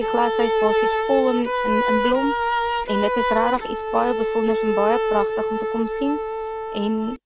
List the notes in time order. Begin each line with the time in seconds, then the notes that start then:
0.00 A4
1.44 B4
2.14 A#4
2.86 B4
3.60 A4